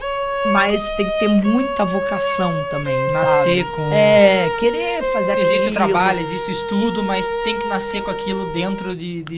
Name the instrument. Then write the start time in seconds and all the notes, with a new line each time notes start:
violin
0.00 C#5
0.69 D#5
1.43 C#5
2.84 C5
3.57 A#4
4.99 C5
5.74 A#4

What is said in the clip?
mas tem que ter muita vocação também, Nascer sabe? com- É, querer fazer aquilo. Existe o trabalho, existe o estudo, mas tem que nascer com aquilo dentro de, de